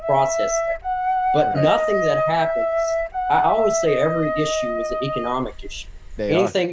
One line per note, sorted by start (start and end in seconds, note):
0.00 0.77 E5
0.81 1.55 F#5
1.55 2.31 D#5
2.31 3.08 E5
3.12 3.47 F#5
3.47 3.85 E5
3.85 5.39 D#5